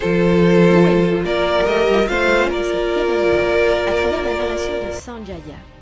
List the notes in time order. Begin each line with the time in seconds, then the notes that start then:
0.00 F3 F4 A4 C5
1.23 A#3 A#4 D5
1.66 A3 G4 D#5
1.87 G3
2.05 A3 F4 C5 F5
2.49 A#3 A#4 D5